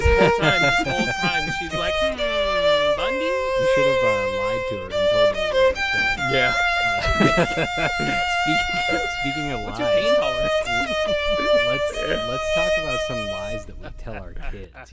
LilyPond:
\new Staff \with { instrumentName = "violin" } { \time 4/4 \tempo 4 = 141 ais'4 f''4 g''2 | dis''4 d''2 c''4~ | c''2.~ c''8 d''8~ | d''8 dis''8 c''8 g''4 f''4.~ |
f''8 e''4 f''2~ f''8~ | f''2. d''4 | dis''4 f''8 dis''8 d''2 | dis''1 | }